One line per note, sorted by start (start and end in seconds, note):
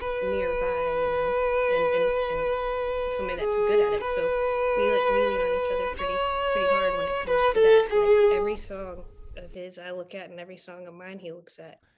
0.00 3.38 B4
3.38 4.01 G#4
4.01 5.94 B4
5.97 7.26 C#5
7.26 7.54 B4
7.54 7.86 A4
7.90 8.54 G#4